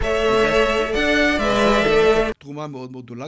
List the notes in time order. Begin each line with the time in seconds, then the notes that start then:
0.00 A3 A4 C#5 E5
0.92 D4 D5 F#5
1.38 G#3 B4 E5
1.82 A3 A4